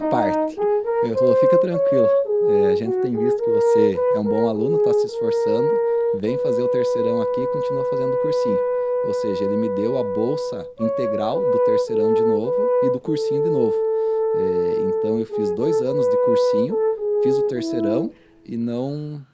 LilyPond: \new Staff \with { instrumentName = "horn" } { \time 4/4 \tempo 4 = 106 dis'4 gis'8 ais'8 c''4 cis''4 | gis'4 fis'8 gis'8 ais'4 b'8 ais'8 | gis'4 ais'2 b'4~ | b'1~ |
b'2. cis''4 | b'4 a'4 b'4 a'4~ | a'2. gis'8 a'8 | b'4. a'8 gis'4 e'4 | }